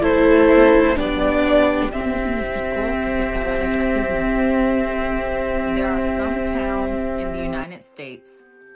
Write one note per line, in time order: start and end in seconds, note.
0.00 0.95 A3
0.00 0.95 E4
0.00 0.97 A4
0.00 0.98 C5
0.95 1.92 B3
0.95 1.90 D4
0.95 7.63 G4
0.95 1.91 D5
1.91 7.64 C4
1.91 7.63 E5